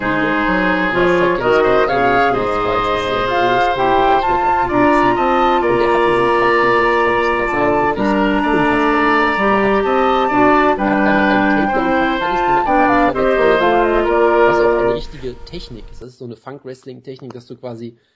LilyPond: <<
  \new Staff \with { instrumentName = "flute" } { \time 4/4 \tempo 4 = 128 c''2 cis''4 dis''4 | f''4 dis''2 f''4 | g''4 a''4 ais''4 a''4 | ais''1 |
a''4 ais''2.~ | ais''4 a''2 g''4~ | g''2 a''4 g''8 f''8 | dis''4 f''8 dis''8 d''2 | }
  \new Staff \with { instrumentName = "oboe" } { \time 4/4 gis'2. ais'8 c''8 | cis''4 c''2.~ | c''2 d''4 dis''4 | d''1~ |
d''4 ais'4 d''2~ | d''4 dis''4 d''4 b'4~ | b'4 c''2 d''4 | c''2 ais'2 | }
  \new Staff \with { instrumentName = "clarinet" } { \time 4/4 dis'2 f'4 fis'4 | gis'1 | g'4 f'2.~ | f'1~ |
f'4 d'2. | g'2 fis'4 d'4~ | d'4 e'4 f'4 d'4 | g'4 f'2. | }
  \new Staff \with { instrumentName = "bassoon" } { \time 4/4 gis4 fis4 f4 dis4 | cis4 gis,2 f'4 | e'4 f'4 d'4 c'4 | ais1 |
d4 g4 a2 | g4 c'4 d'4 g4~ | g4 c'4 f'4 b4 | c'8 ais8 a4 ais2 | }
>>